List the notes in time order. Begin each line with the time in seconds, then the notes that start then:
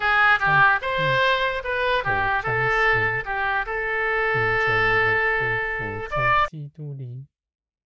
0.00 G#4
0.39 G4
0.81 C5
1.64 B4
2.04 G4
2.43 A4
3.25 G4
3.66 A4
6.10 D5